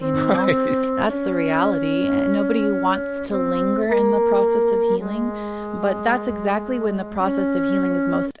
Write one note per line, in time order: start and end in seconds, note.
0.00 1.07 C4
1.07 3.29 C#4
3.30 3.85 C4
3.88 4.98 A#3
4.98 7.18 G#3
7.18 8.29 C#4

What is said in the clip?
you know? Right. That's the reality. And nobody wants to linger in the process of healing, but that's exactly when the process of healing is most